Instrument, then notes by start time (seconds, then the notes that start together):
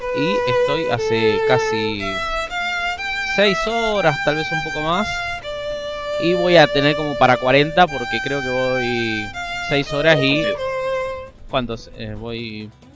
violin
0.00 B4
0.96 A4
1.99 E5
2.49 F5
2.98 G5
3.44 E5
3.69 F5
3.94 G5
4.91 F5
5.43 D5
7.87 G5
9.33 F5
9.86 D#5
10.34 D5
10.57 C5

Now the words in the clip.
Y estoy hace casi 6 horas, tal vez un poco más. Y voy a tener como para 40 porque creo que voy 6 horas y... ¿Cuántos? Eh, voy.